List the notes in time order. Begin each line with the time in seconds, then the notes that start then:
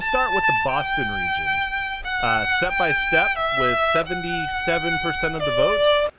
0.00 A5
0.67 G5
2.04 F#5
2.69 G5
3.35 E5
4.06 F#5
5.39 D5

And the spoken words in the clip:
to start with the Boston region. Uh, step by step, with 77% of the vote,